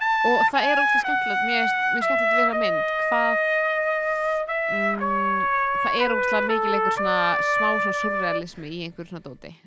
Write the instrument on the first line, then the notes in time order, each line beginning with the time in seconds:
trumpet
0.00 A5
0.53 G#5
1.03 F#5
2.01 E5
2.52 D#5
4.47 E5
4.99 C#5
5.99 B4
6.48 A4
6.96 D5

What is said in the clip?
og það er ógæslega skemmtilegt mér er skemmtilegt við þessa mynd hvað mm, það er ógæslega mikil einhver svona smá svona surrealismi í einhver svona dóti.